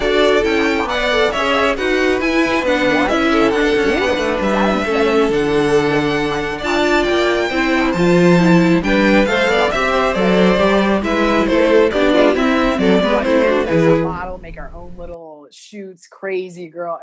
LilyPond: <<
  \new Staff \with { instrumentName = "violin" } { \time 4/4 \tempo 4 = 136 d''4 g''4 fis''4 e''4 | fis''4 gis''4 fis''4 e''4 | fis''2 e''2 | fis''2. a''4 |
g''2 a''2 | g''4 f''4 e''4 d''4~ | d''4 e''4 c''4 d''4 | e''4 d''4 c''4 b'4 | }
  \new Staff \with { instrumentName = "violin" } { \time 4/4 a'2 d''4 cis''4 | b'2.~ b'8 a'8~ | a'4 b'2 a'4~ | a'2. d''4~ |
d''4 c''2. | b'4 c''8 d''8 e''8 c''4.~ | c''4 b'4 a'4 g'8 f'8 | e'4 a'8 b'8 e'8 fis'8 gis'4 | }
  \new Staff \with { instrumentName = "viola" } { \time 4/4 fis'4 e'4 b'8 a'8 gis'4 | fis'4 e'4 d'4 e'4 | d'2. cis'4 | d'2. f'4~ |
f'4 e'4 f'4 e'4 | d'4 a'4 g'4 a'4 | g'4 e'2 d'4 | c'4. b8 c'8 d'8 e'4 | }
  \new Staff \with { instrumentName = "cello" } { \time 4/4 d'4 cis'4 b4 cis'4 | dis'4 e'4 b4 cis'4 | d'8 cis'8 b8 a8 g4 a4 | d2. d'4 |
ais4 c'4 f2 | g4 a8 b8 c'4 fis4 | g4 gis4 a4 b4 | c'4 fis8 gis8 a4 e4 | }
>>